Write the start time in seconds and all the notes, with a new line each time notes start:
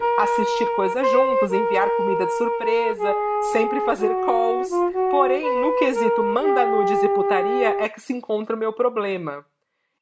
0.00 A#4
1.00 C5
1.48 A#4
2.96 G#4
3.95 F#4
4.67 F4
4.90 F#4
5.41 B4
5.90 A#4
6.38 G4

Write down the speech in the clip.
assistir coisas juntos, enviar comida de surpresa, sempre fazer calls. Porém, no quesito manda nudes e putaria é que se encontra o meu problema.